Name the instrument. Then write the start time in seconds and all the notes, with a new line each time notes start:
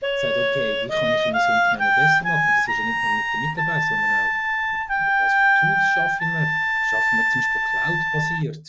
clarinet
0.02 C#5
0.89 D#5
1.32 F5
1.78 G5
2.23 G#5
2.66 A#5
3.56 A5
4.88 G5
6.19 A5